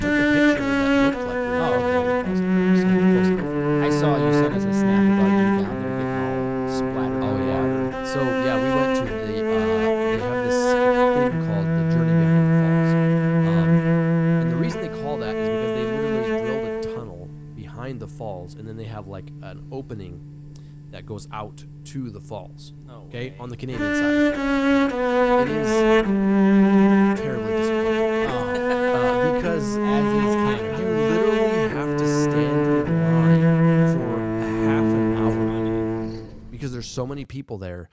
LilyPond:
\new Staff \with { instrumentName = "cello" } { \time 4/4 \tempo 4 = 53 d'8 cis'8 b4 fis4 d4 | g4 c2 c'4 | a4 b4 e2~ | e4 a2 d4~ |
d1~ | d4 d'8 cis'8 b8 a8 g4 | a4 b4 gis4 a4 | d4 e4 a,2 | }